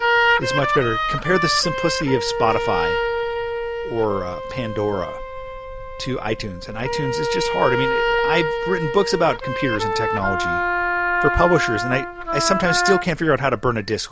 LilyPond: \new Staff \with { instrumentName = "oboe" } { \time 4/4 \tempo 4 = 147 ais'4 c''8 d''8 dis''4 d''4 | c''4 ais'2.~ | ais'2 c''2~ | c''1~ |
c''8. ais'2.~ ais'16~ | ais'2. c''4 | a'4 f'2.~ | f'2 e'4 f'4 | }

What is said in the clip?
is much better. Compare the simplicity of Spotify or uh, Pandora to iTunes, and iTunes is just hard. I mean, I've written books about computers and technology for publishers, and I, I sometimes still can't figure out how to burn a disk